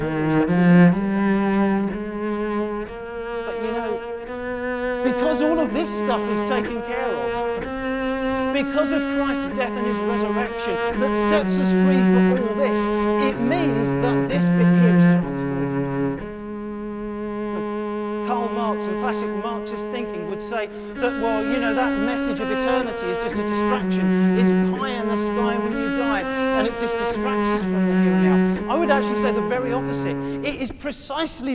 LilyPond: \new Staff \with { instrumentName = "cello" } { \time 4/4 \tempo 4 = 63 dis8 f8 g4 gis4 ais4~ | ais8 b4. gis4 ais4 | c'4 cis'4 gis4 ais8 gis8 | fis4 gis4 cis4 f4 |
cis4 gis2.~ | gis2 cis'4. c'8 | ais8 gis8 fis4 gis4 cis'8 c'8 | ais8 gis8 fis4 gis4 cis4 | }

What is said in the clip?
ordinary stuff. We need to do that. But you know, because all of this stuff is taken care of, Because of Christ's death and his resurrection that sets us free for all this, it means that this bit here is transformed. Karl Marx and classic Marxist thinking would say that, well, you know, that message of eternity is just a distraction. It's pie in the sky when you die, and it just distracts us from the here and now. I would actually say the very opposite. It is precisely